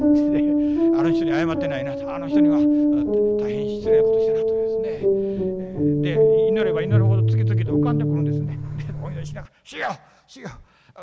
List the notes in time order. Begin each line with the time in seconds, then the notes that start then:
0.00 D4
0.76 E4
1.54 C#4
2.29 D4
3.06 G#3
3.84 A3
5.01 G3
5.37 F#3
5.76 D3
6.13 A3
6.89 A2
7.67 D3